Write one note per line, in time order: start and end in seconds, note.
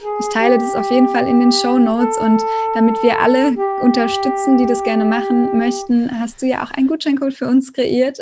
0.00 0.36 G#4
0.36 1.93 G4
1.96 3.53 A4
3.53 5.90 G4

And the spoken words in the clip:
ich teile das auf jeden Fall in den Show Notes und damit wir alle unterstützen, die das gerne machen möchten, hast du ja auch einen Gutscheincode für uns kreiert.